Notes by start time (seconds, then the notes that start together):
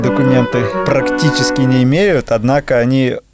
0.00 G3 D4 B4
0.24 F#3
0.48 E3 G4 C#5
0.70 F#3 F#4 A#4
0.85 E4
0.95 B2 D4 F#4 B4